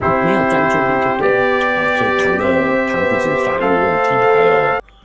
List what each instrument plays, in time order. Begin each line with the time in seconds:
0.00 tuba C4, trombone E4, horn G4, trumpet C5
1.19 tuba B3, trombone G4, trumpet D5
2.39 tuba C4, horn C5, trumpet E5
2.96 tuba B3
3.60 tuba A3, trombone A4, trumpet F5